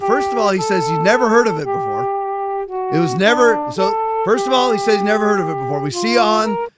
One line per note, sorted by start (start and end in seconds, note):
0.00 0.53 G4
0.56 1.62 A4
1.62 2.66 G4
2.66 3.19 F#4
3.22 3.75 D4
3.75 4.29 A4
4.30 5.90 G4
5.90 6.42 F4
6.42 6.68 A#4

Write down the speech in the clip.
First of all, he says he's never heard of it before. It was never so First of all, he says he's never heard of it before. We see on